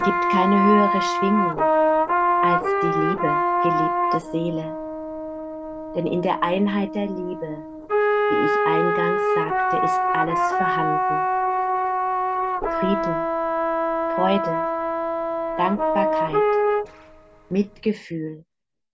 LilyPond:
\new Staff \with { instrumentName = "trombone" } { \time 4/4 \tempo 4 = 114 f'2. dis'4 | f'4 g'4 f'2 | dis'1~ | dis'2. gis'4~ |
gis'2 fis'4. f'8 | fis'1 | e'1~ | e'2 dis'4 gis'4 | }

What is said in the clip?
gibt keine höhere Schwingung als die Liebe, geliebte Seele. Denn in der Einheit der Liebe, wie ich eingangs sagte, ist alles vorhanden. Frieden, Freude, Dankbarkeit, Mitgefühl,